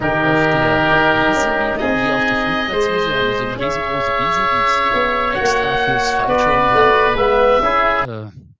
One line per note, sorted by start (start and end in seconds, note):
0.00 0.90 D#3
0.00 2.66 D#4
0.00 1.79 G4
0.00 1.77 A#4
0.91 1.33 D#4
1.33 1.78 C#4
1.77 2.70 C4
1.77 2.69 G#4
1.77 3.56 D#5
2.66 3.55 G#3
2.66 5.35 G#4
2.66 3.59 C5
3.55 4.90 C#4
3.55 6.28 C#5
3.55 5.34 E5
4.93 5.38 B3
5.34 6.26 A#3
5.34 7.14 F#4
5.34 6.24 F#5
6.26 6.71 B3
6.26 7.62 B4
6.26 7.17 D5
6.73 7.15 A3
7.15 7.59 G#3
7.15 7.62 B3
7.15 8.05 E5
7.61 8.05 C#4
7.61 8.05 E4
7.61 8.05 G#4